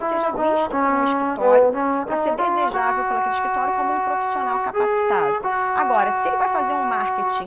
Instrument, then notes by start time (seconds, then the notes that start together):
trombone
0.00 E4
0.36 D#4
0.71 C#4
1.39 B3
1.73 C#4
2.07 D#4
2.37 F4
2.73 F#4
4.73 G#4
5.43 F#4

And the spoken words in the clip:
seja visto por um escritório para ser desejável pelo aquele escritório como um profissional capacitado. Agora, se ele vai fazer um marketing